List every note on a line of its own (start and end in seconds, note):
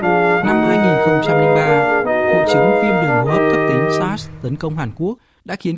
0.00 0.41 F3
0.00 0.41 D4
0.00 0.43 G#4
0.00 0.43 F5
0.43 0.62 D#3
0.43 1.66 D#4
0.43 0.62 F#4
0.43 1.25 F#5
0.62 0.81 F3
0.62 0.82 G#4
0.81 1.01 F#3
0.81 1.22 A#4
1.02 1.22 D#3
1.22 1.63 G#3
1.22 1.65 B4
1.22 2.06 F5
1.65 2.02 A#3
1.65 2.04 D4
1.65 1.85 A#4
1.87 2.07 G#4
2.02 2.23 B3
2.02 3.06 D#4
2.02 2.46 F#4
2.02 2.46 D#5
2.27 2.45 A#3
2.45 2.85 G#3
2.45 2.87 B4
2.45 3.25 F5
2.86 3.27 A#3
2.86 4.11 A#4
3.06 3.26 D4
3.25 4.12 D#3
3.25 4.10 G4
3.25 4.07 D#5